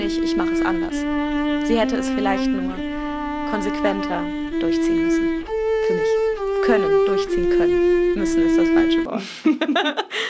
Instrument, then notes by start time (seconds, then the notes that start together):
viola
0.00 E4
0.90 D4
1.79 C4
2.76 D4
4.51 E4
5.47 A4
6.36 G4
7.27 F4
8.17 E4